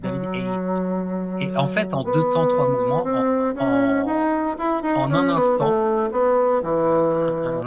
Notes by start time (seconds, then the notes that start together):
0.03 F#3
2.04 B3
3.03 C4
3.54 C#4
4.05 D#4
4.58 E4
4.82 D#4
5.08 C#4
5.34 B3
5.58 A3
6.11 B3
6.62 E3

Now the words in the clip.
David Hay. Et en fait, en deux temps, trois mouvements, en, en, en un instant, un, un